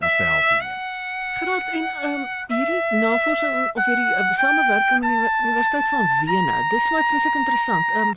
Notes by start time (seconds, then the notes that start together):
0.01 E5
0.60 F#5
2.49 E5
3.76 F#5
4.37 G5
5.02 A5
6.26 A#5